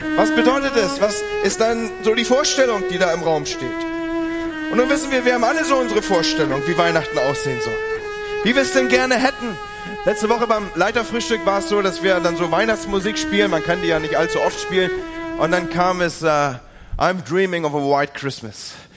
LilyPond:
\new Staff \with { instrumentName = "cello" } { \time 4/4 \tempo 4 = 120 dis'4 cis'4 gis'4 fis'4~ | fis'2. e'4~ | e'4 dis'4 e'2 | dis'4 gis'4 a'2 |
gis'4 fis'4 gis'2~ | gis'2 e'2~ | e'2 dis'4 gis'4 | a'4 gis'8 fis'8 e'2 | }